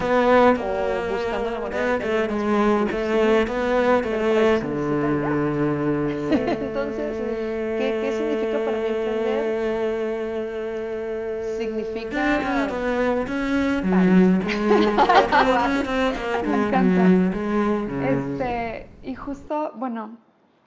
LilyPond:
\new Staff \with { instrumentName = "cello" } { \time 4/4 \tempo 4 = 104 b4 ais2 b8 a8 | gis4 a4 b4 a4 | d2. a4~ | a1~ |
a1~ | a4 d'8 cis'8 b4 cis'4 | fis4 gis4 ais8 c'8 cis'8 c'8 | ais8 gis8 fis4 gis4 cis4 | }